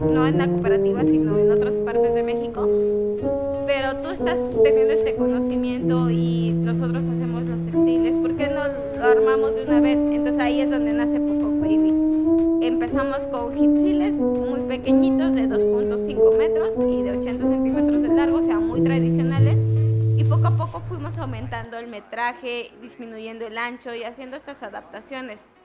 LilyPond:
\new Staff \with { instrumentName = "tuba" } { \time 4/4 \tempo 4 = 93 dis8 f8 g8 dis8 gis4 ais4 | gis4 cis'4. b8 a4 | b4 e2. | e'4 cis'4 a4 d'4~ |
d'2 dis'4 e'4 | cis'4 d'4 b4 c'4 | gis4 a4 b4 c'8 d'8 | e'4 e4 a,2 | }